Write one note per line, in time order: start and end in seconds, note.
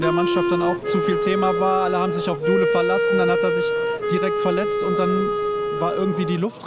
0.00 0.80 F4
0.81 2.40 G#4
2.40 3.99 A#4
3.99 6.39 G#4